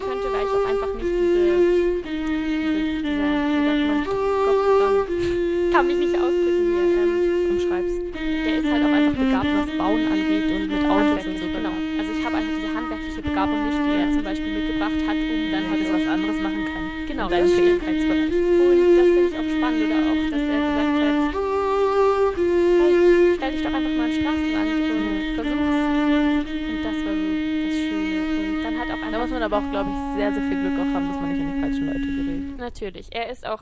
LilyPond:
\new Staff \with { instrumentName = "viola" } { \time 4/4 \tempo 4 = 59 g'4 f'4 dis'4 d'4 | g'4 f'2. | dis'8 d'8 c'16 d'16 dis'4 d'8 dis'4~ | dis'4 d'4 dis'2~ |
dis'4 f'8 dis'8 f'4 dis'4 | d'4 g'4 f'4 dis'4~ | dis'4 d'4 dis'2~ | dis'4 cis'2. | }